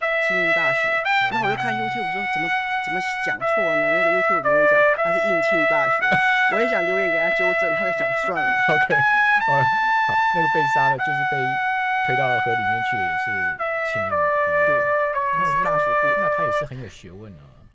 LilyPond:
\new Staff \with { instrumentName = "trumpet" } { \time 4/4 \tempo 4 = 115 e''2 g''8 a''16 g''16 fis''4~ | fis''2~ fis''8 e''4.~ | e''8 d''4 e''2 fis''8~ | fis''8 e''2.~ e''8 |
fis''4 gis''4 a''2~ | a''4 fis''2.~ | fis''2 e''4 d''4~ | d''4 cis''4 d''2 | }